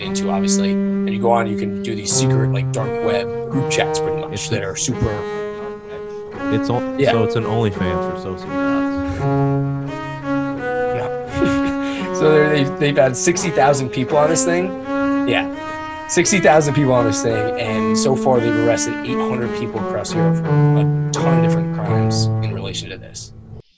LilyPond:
\new Staff \with { instrumentName = "double bass" } { \time 4/4 \tempo 4 = 85 g2. c4 | ais4 dis2 gis4~ | gis4 cis'8 c'8 ais8 gis8 fis4 | cis'4 cis4 dis'8 cis'8 b4 |
cis'4 fis2 gis4 | c'4 cis'4 dis'4 e'8 dis'8 | cis'8 b8 a4 d'4 a8 gis8 | fis8 e8 d4 e4 a,4 | }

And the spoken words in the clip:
into, obviously, and you go on. You can do these secret like dark web group chats, pretty much It's- that are This super. Sounds like dark web shit. It's all. Yeah. So it's an OnlyFans for sociopaths. No, so they're- they they've had sixty thousand people on this thing. Yeah. Sixty thousand people on this thing, and so far they've arrested eight hundred people across Europe for a ton of different crimes in relation to this.